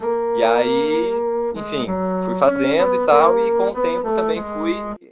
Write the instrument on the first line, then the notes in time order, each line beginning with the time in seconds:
bassoon
0.00 A#3
1.54 G#3
1.86 F#3
2.45 C#4
2.77 B3
3.09 A#3
3.73 B3
4.03 A3
4.34 G#3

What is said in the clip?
E aí enfim, fui fazendo e tal, e com o tempo também fui